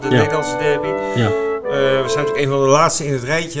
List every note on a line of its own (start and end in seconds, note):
0.00 1.21 D4
0.00 0.18 D4
0.00 0.41 A4
0.00 0.82 F#5
0.18 0.39 C#4
0.39 0.59 B3
0.39 1.22 B4
0.60 0.80 A3
0.82 1.22 G3
0.82 1.63 E5
1.21 1.63 A3
1.21 1.61 C#4
1.21 1.61 A4
1.61 2.04 G#3
1.61 1.81 B3
1.61 2.01 B4
1.61 2.03 D5
1.81 2.42 E4
2.03 2.45 A3
2.03 2.44 A4
2.03 2.44 C5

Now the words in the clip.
De Nederlandse derby. Ja. Uh, we zijn natuurlijk een van de laatste in het rijtje.